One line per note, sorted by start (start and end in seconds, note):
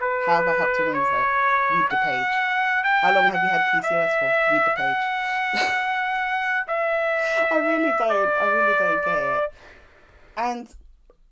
0.00 0.93 B4
0.93 1.88 C#5
1.90 2.84 F#5
2.84 3.31 G5
3.33 3.81 F#5
3.82 4.76 E5
4.76 6.66 F#5
6.67 8.09 E5
8.09 9.52 D5